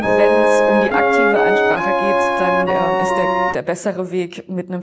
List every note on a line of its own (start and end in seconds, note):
0.00 0.90 G#3
0.00 0.88 D#4
0.00 0.88 C5
0.00 0.90 G#5
0.88 2.67 C#4
0.88 1.35 C#4
0.88 1.76 G#4
0.88 1.34 F5
1.35 1.78 D#4
1.35 1.76 F#5
1.76 2.66 F4
1.76 3.53 C#5
1.76 2.64 G#5
2.66 3.55 F#3
2.66 3.09 F#4
2.66 3.54 A#5
3.09 3.53 F4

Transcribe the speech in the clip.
wenn es um die aktive Ansprache geht, dann ist der, der bessere Weg, mit einem